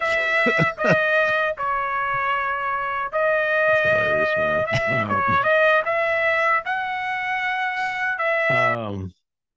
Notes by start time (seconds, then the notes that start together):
0.00 E5
0.77 D#5
1.57 C#5
3.12 D#5
4.66 E5
5.09 C#5
5.43 D#5
5.85 E5
6.65 F#5
8.18 E5